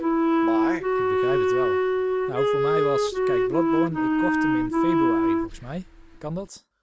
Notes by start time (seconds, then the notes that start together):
0.00 E4
0.80 F#4
2.32 G#4
3.11 F#4
3.49 E4
3.91 D#4
4.69 E4